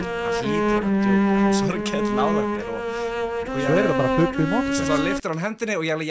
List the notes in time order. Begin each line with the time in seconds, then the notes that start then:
0.00 A#3
0.43 G#3
0.82 G3
1.73 G#3
2.59 A#3
3.46 C4
4.33 C#4